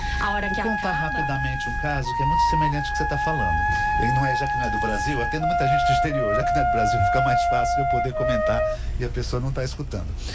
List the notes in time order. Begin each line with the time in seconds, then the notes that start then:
0.00 G#5
2.03 A#5
2.71 G#5
5.39 F5
6.08 D#5
6.41 F5
8.10 D#5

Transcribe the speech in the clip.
A hora que Vou contar acaba. rapidamente um caso que é muito semelhante ao que você está falando. Ele não é, já que não é do Brasil, atendo muita gente do exterior, já que não é do Brasil, fica mais fácil de eu poder comentar e a pessoa não está escutando.